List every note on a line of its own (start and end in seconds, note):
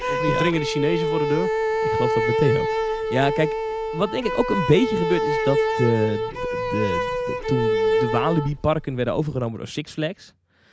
0.00 0.53 B4
0.53 4.22 A4
4.22 4.74 B4
4.74 6.32 A4
6.34 7.40 B4
7.43 8.48 A4